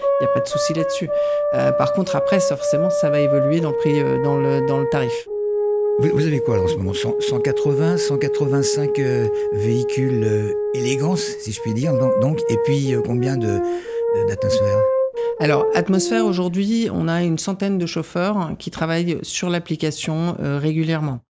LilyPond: \new Staff \with { instrumentName = "horn" } { \time 4/4 \tempo 4 = 117 cis''4 d''8 cis''8 d''2 | cis''4 d''2 ais'4~ | ais'2~ ais'16 gis'4.~ gis'16~ | gis'16 ais'4 gis'2~ gis'8.~ |
gis'1~ | gis'2~ gis'8 ais'8 c''4 | ais'4 gis'8 fis'8 f'4 ais'4 | c''4. ais'8 a'4 f'4 | }